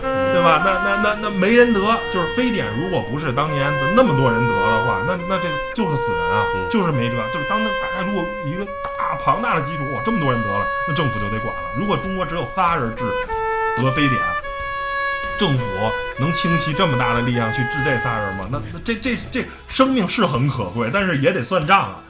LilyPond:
\new Staff \with { instrumentName = "oboe" } { \time 4/4 \tempo 4 = 104 c'4 f'4 ais'2~ | ais'2 c''4 ais'4~ | ais'4 c''4 ais'2 | c''2. cis''4~ |
cis''1~ | cis''2~ cis''8 b'8 a'4 | d''4 cis''2 b'4 | cis''4 b'4 gis'2 | }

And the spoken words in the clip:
对吧？那那那那没人得，就是非典，如果不是当年的那么多人得的话，那那这个就是死人啊，就是没辙。就是当大家如果一个大庞大的基础，哇，这么多人得了，那政府就得管了。如果中国只有仨人治得非典，政府能倾其这么大的力量去治这仨人吗？那那这这这生命是很可贵，但是也得算账啊。